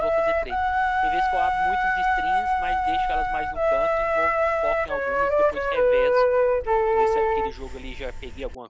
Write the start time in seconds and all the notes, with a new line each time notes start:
0.00 E5
0.49 F#5
3.55 E5
4.89 C#5
5.30 D5
5.54 C#5
5.74 B4
6.66 A4